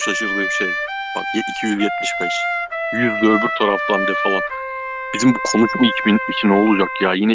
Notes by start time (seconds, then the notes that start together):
0.00 D5
0.87 G5
1.79 F5
2.71 E5
3.59 D5
4.50 C5